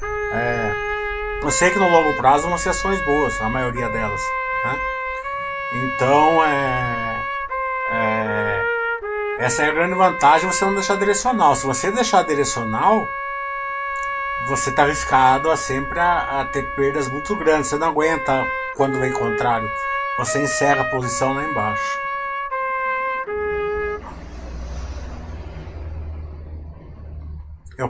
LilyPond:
\new Staff \with { instrumentName = "trumpet" } { \time 4/4 \tempo 4 = 80 gis'2 c''4 cis''4~ | cis''4 c''2 cis''4~ | cis''2 c''4 ais'4 | gis'8 ais'8 c''2 cis''4~ |
cis''1~ | cis''1 | c''4 gis'4 cis''4 dis''4 | cis''2 c''4 gis'4 | }